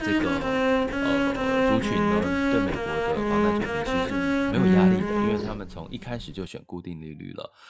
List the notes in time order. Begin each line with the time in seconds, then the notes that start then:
0.00 D#4
0.23 C#4
0.41 C4
0.91 C#4
1.35 C4
1.82 G#3
2.23 C#4
2.74 A#3
3.15 G#3
3.65 A#3
3.86 C4
4.09 C#4
4.55 F#3
4.99 G#3